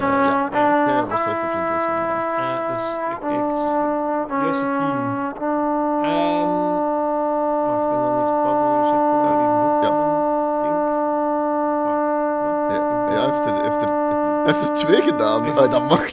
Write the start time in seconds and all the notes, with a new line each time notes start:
0.00 C#4
0.53 D4
1.10 E4
3.21 D4
4.28 C#4
5.36 D4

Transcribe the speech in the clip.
ja. ja? Ja, ja, Russell heeft de sprintrace gewonnen, ja. Dus kijk, juiste team. Ehm, wacht, en dan heeft Pablo Shevkobar hier nog een ding. Wacht, wat? Ja, Ik ben- ja heeft er, heeft, er, heeft er twee gedaan. Ah, dat mag